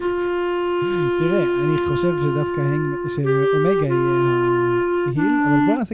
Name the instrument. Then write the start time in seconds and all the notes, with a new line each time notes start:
clarinet
0.00 F4
3.23 G4
3.87 F4
5.13 D4